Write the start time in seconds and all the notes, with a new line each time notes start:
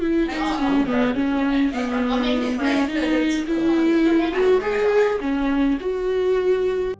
0.00 E4
0.31 D#4
0.58 C#4
0.86 B3
1.14 C#4
1.73 B3
2.60 C#4
2.87 D#4
3.47 E4
4.32 F#4
4.61 G#4
5.20 C#4
5.80 F#4